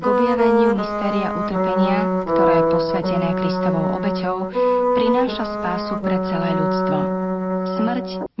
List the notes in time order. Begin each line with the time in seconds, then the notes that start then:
0.01 B3
0.37 A#3
0.76 G#3
1.52 F#3
2.25 E3
3.02 F#3
4.52 B3
5.26 G#3
6.01 F#3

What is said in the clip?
k objaveniu mystéria utrpenia, ktoré posvetené Kristovou obeťou prináša spásu pre celé ľudstvo. Smrť